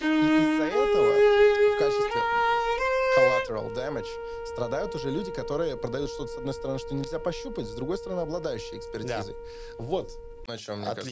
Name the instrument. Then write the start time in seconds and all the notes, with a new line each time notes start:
violin
0.01 D#4
0.70 G#4
2.10 A#4
2.78 C5
3.47 A#4